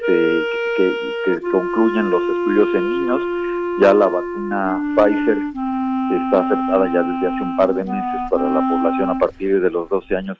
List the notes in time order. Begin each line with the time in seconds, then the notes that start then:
0.00 A#4
1.41 F4
4.62 D4
5.53 C4
7.84 B3
8.32 C4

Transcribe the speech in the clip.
se, que concluyen los estudios en niños. Ya la vacuna Pfizer está aceptada ya desde hace un par de meses para la población a partir de los 12 años